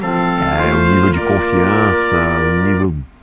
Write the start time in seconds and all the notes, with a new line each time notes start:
0.00 F3 C4 A4 F5
0.58 A3 F4 C5
1.12 A#3 A#4 D5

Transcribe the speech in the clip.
É, o nível de confiança, o nível